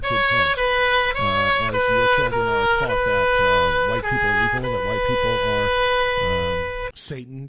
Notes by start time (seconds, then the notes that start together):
0.02 C#5
0.56 B4
1.14 C#5
1.72 B4
2.31 A#4
2.87 B4
4.02 G#4
4.63 B4